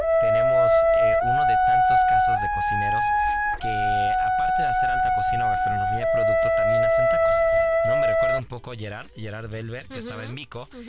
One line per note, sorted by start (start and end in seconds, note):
0.00 1.20 E5
1.20 2.36 F#5
2.36 3.56 G#5
3.59 5.99 F#5
6.00 8.40 E5